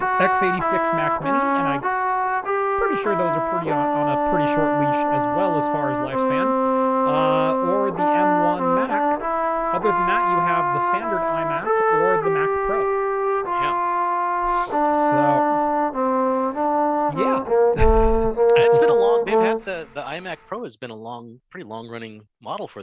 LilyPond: \new Staff \with { instrumentName = "trombone" } { \time 4/4 \tempo 4 = 98 fis'4 e'4 cis'4 fis'4 | g'4 e'4 d'2~ | d'2 c'2~ | c'4 d'4 c'8 d'8 e'4 |
f'2 e'4 a'4 | g'2 f'2 | d'2 c'4 d'4 | c'8 ais8 a4 ais4. a8 | }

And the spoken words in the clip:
x86 Mac Mini, and I pretty sure those are pretty on, on a pretty short leash as well as far as lifespan. Uh, or the M1 Mac. Other than that, you have the standard iMac or the Mac Pro. Yeah. So, yeah. It's been a long. They've had the the iMac Pro has been a long, pretty long running model for